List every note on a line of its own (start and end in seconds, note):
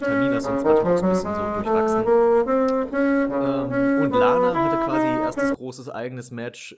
0.00 0.41 C#4
0.43 0.63 C#3
0.63 0.83 D#3
0.83 1.01 F3
1.01 1.21 F#3
1.23 1.64 G#3
1.64 2.04 A3
2.04 2.45 A#3
2.45 2.86 C4
2.91 3.28 C#4
3.28 3.69 C#3
3.69 4.10 C#4
4.10 4.51 B3
4.53 4.90 E4
4.90 5.31 D#4
5.36 5.54 C#4